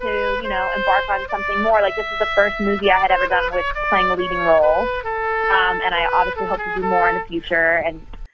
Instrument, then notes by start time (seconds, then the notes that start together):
oboe
0.00 B4
0.43 C5
1.28 D5
1.72 E5
2.83 D5
3.08 C5
3.29 B4
3.51 C#5
3.74 D5
4.17 C#5
4.61 B4
5.03 A4
5.93 B4
6.36 A4
6.57 G#4
6.82 A4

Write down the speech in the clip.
to, you know, embark on something more. Like this is the first movie I had ever done with playing a leading role. Um, and I obviously hope to do more in the future and